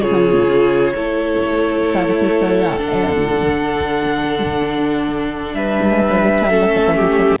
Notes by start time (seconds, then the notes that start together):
0.00 C#3 F4 G#4 C#5
0.94 A3 E4 A4
2.77 D3 D4 F#5
5.53 G3 B4 E5
6.47 A3 C#4 A4
6.95 G4